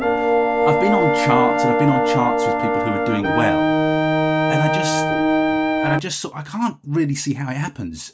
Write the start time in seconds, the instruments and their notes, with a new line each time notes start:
0.00 tuba A#3, trombone D4, horn A#4, trumpet F5
3.22 tuba D#3, trombone D#4, trumpet G5
5.10 tuba D#4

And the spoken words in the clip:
I've been on charts and I've been on charts with people who are doing well. And I just, and I just I can't really see how it happens.